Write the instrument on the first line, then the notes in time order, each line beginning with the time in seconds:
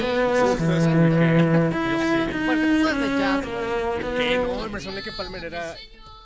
cello
0.00 B3
0.58 E3
1.71 E4
2.31 D#4
2.89 C#4
3.43 A#3
4.02 B3